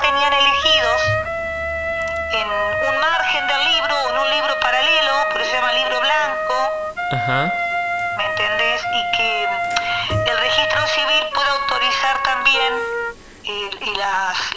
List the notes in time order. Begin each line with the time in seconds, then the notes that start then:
0.00 C#5
0.62 D#5
1.24 E5
2.48 D#5
3.11 F#5
3.72 E5
4.03 D#5
6.96 F5
8.18 D#5
8.82 F5
10.07 D#5
11.31 C#5
12.53 A#4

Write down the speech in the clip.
tenían elegidos en un margen del libro o en un libro paralelo, por eso se llama libro blanco. Ajá. ¿Me entendés? Y que el registro civil pueda autorizar también eh, y las,